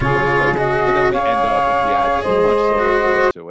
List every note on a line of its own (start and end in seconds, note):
0.00 1.09 C#3
0.00 0.55 F4
0.00 1.12 G#4
0.00 0.55 C#5
0.56 1.12 F#4
0.56 1.12 D#5
1.09 2.20 C#4
1.09 2.78 G#4
1.09 2.23 C#5
1.09 2.21 F5
2.21 3.31 G#3
2.21 3.31 C5
2.21 3.31 D#5
2.78 3.31 F#4